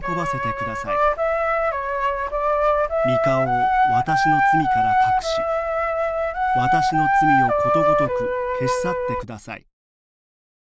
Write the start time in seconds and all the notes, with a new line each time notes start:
0.02 C#5
0.85 D5
1.16 E5
1.72 C#5
2.31 D5
2.89 E5
3.45 F#5
4.06 G5
4.62 F#5
5.22 E5
6.34 F#5
6.92 G5
7.48 D5
8.07 B4